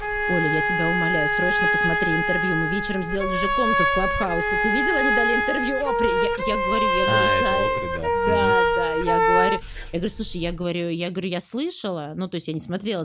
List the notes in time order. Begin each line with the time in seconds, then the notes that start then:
0.00 G#4
3.19 C#5
4.27 G#4
5.84 A#4
6.38 C5
8.02 A#4
9.05 A4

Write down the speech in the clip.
Оля, я тебя умоляю, срочно посмотри интервью. Мы вечером сделали уже комнату в Клабхаусе. Ты видела, они дали интервью Опри? Я, я говорю, я говорю, А, это «За- Опри, да. Да, да, я говорю, я говорю, слушай, я говорю, я говорю, я слышала, ну, то есть я не смотрела